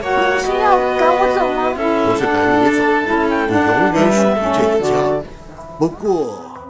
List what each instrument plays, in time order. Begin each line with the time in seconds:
0.00 cello A#3, saxophone F#4, violin C#5, clarinet F#5
0.44 cello B3, violin B4, clarinet D#5
1.75 cello C#4, saxophone E4, violin A4, clarinet E5
2.18 cello D4, saxophone D4, clarinet F#5
2.62 clarinet A5
3.04 cello C#4, saxophone E4
3.28 clarinet G5
3.48 saxophone D4, cello D4, clarinet F#5
3.91 cello G3, violin B4, clarinet E5
4.13 saxophone C#4
4.25 saxophone B3
4.34 cello A3, saxophone C#4, violin A4
4.79 cello D3, saxophone F#4, clarinet D5